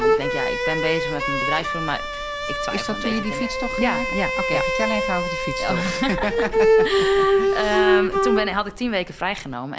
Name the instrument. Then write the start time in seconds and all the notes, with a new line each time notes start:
viola
0.00 A4
0.20 B4
1.19 C#5
1.63 D5
3.24 C5
6.30 A#4
6.52 A4
6.89 G4
7.70 F#4
8.11 G4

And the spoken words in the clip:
Want ik denk, ja, ik ben bezig met mijn bedrijfsvoering, maar ik twijfel Is dat toen je die beetje. fietstocht Ja, gemaakt? ja, Oké, ja. vertel even over die fietstocht. Ehm, toen ben, had ik tien weken vrijgenomen.